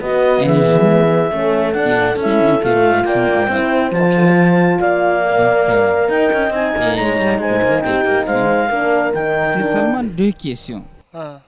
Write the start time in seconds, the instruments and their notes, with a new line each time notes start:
0.00 cello B3, horn B3 F#4, clarinet D#5
0.44 cello E3, horn G#4, clarinet E5
1.30 cello A3, horn C#4 A4
1.73 cello D4, horn D4, clarinet F#5
2.16 cello C#4, horn E4, clarinet E5
2.61 cello A3, horn F4, clarinet F5
3.04 cello A#3, horn D5, clarinet G5
3.47 cello C4, horn E4 C5
3.91 cello F3, horn F4, clarinet A5
4.79 cello A#3, horn D5, clarinet F5
5.25 horn A#4
6.08 cello D#4, horn D#5, clarinet G5
6.32 cello C#4
6.50 cello C4, horn D#4, clarinet G#5
6.76 cello A#3
6.95 cello G#3, horn C#5, clarinet A#5
7.19 cello G3
7.38 cello G#3, horn C5, clarinet G#5
7.62 cello A#3
7.81 cello C4, horn G4, clarinet G5
8.05 cello A#3
8.26 cello G#3, horn C5, clarinet F5
8.68 cello A#3, horn D4 A#4
9.13 cello D#3, horn D#4, clarinet G5
9.58 horn D4